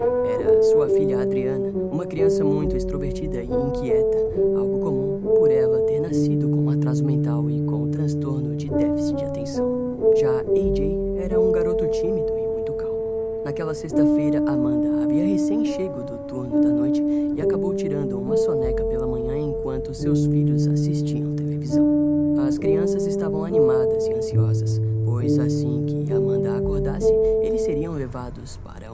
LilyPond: \new Staff \with { instrumentName = "tuba" } { \time 4/4 \tempo 4 = 69 b8 a8 g4 fis8 g8 fis4 | b8 a8 g4 a4 d4~ | d2 d'8 cis'8 b8 a8 | g4 a2. |
d'2 cis'4 d'4 | g4 a2 d4~ | d4 d'4 g4 a4 | a,4 d4 g4 a4 | }